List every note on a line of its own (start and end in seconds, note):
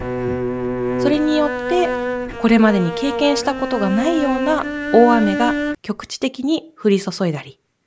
0.00 1.13 B2
1.13 2.29 B3
2.31 3.44 A#3
3.44 4.59 C4
4.62 5.75 D4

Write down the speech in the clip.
うんそれによって、これまでに経験したことがないような大雨が局地的に降り注いだり、